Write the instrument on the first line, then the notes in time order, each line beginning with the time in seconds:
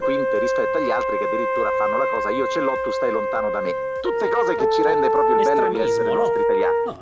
horn
0.00 C5
4.04 A#4
4.58 A4
5.75 A#4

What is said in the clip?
quinte rispetto agli altri che addirittura fanno la cosa io ce l'ho, tu stai lontano da me. Tutte cose che ci rende proprio il bello di essere no? nostri italiani. No,